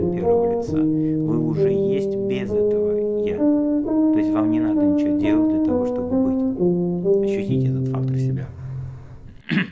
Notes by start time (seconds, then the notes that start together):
0.00 F3
0.22 A#3
0.67 D#3
1.56 G3
2.47 G#3
3.38 D4
3.86 D#4
4.76 D4
5.23 D#4
5.68 B3
6.10 C4
6.58 F3
7.03 G3
7.48 C3